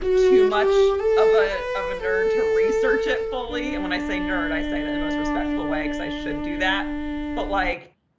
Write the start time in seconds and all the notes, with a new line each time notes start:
0.02 F#4
0.51 G4
0.99 A4
1.50 B4
2.00 A4
3.48 D4